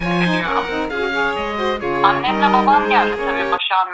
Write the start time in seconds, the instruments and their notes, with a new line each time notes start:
0.00 cello F3, saxophone F4, violin C#5, oboe G#5
0.22 saxophone D#4, violin C5
0.42 cello A#3, saxophone C#4, violin A#4, oboe F#5
0.67 cello C4, saxophone D#4
0.89 cello C#4, saxophone F4, violin G#4, oboe F5
0.99 saxophone F#4
1.12 saxophone G#4, violin C#5
1.35 cello G#3, oboe D#5
1.55 saxophone F#4, violin C5
1.78 cello C#3, saxophone F4, violin G#4, oboe C#5
2.22 cello G3, saxophone D#4, violin A#4, oboe D#5
2.68 cello G#3, violin G#4, oboe C5
3.14 cello A#3, saxophone C#4, oboe C#5
3.37 violin G4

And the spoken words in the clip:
ediyorum. Annemle babam geldi tabii Başak'ın